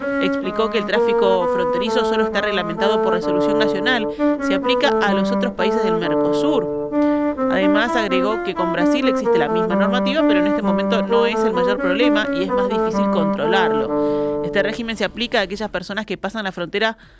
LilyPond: \new Staff \with { instrumentName = "bassoon" } { \time 4/4 \tempo 4 = 130 cis'4 gis4 ais4 b4 | a4 gis4 a4 d4~ | d4 d'8 cis'8 b8 a8 g4 | a4 d2 d'4 |
c'8 d'8 e'8 c'8 f'8 e'8 d'8 c'8 | ais8 a8 g4 d'4 g4 | ais8 a8 b8 cis'8 d'8 cis'8 b8 a8 | g4 a4 d2 | }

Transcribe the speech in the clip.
explicó que el tráfico fronterizo solo está reglamentado por resolución nacional, se aplica a los otros países del Mercosur. Además, agregó que con Brasil existe la misma normativa, pero en este momento no es el mayor problema y es más difícil controlarlo. Este régimen se aplica a aquellas personas que pasan la frontera